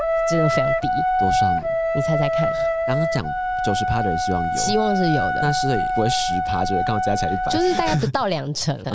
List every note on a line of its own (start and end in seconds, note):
0.00 0.80 E5
0.80 1.60 F#5
1.61 3.21 E5
3.21 7.99 F#5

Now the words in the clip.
真的非常低。多少呢？你猜猜看。刚刚讲。九十趴的人希望有，希望是有的。那是不会十趴，就是刚好加起来一百，就是大概不到两成。